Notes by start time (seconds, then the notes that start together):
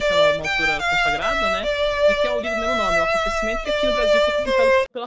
0.00 D5
0.43 G5
0.79 F5
1.21 E5
1.63 D5
2.43 E5
3.65 D5
4.45 C5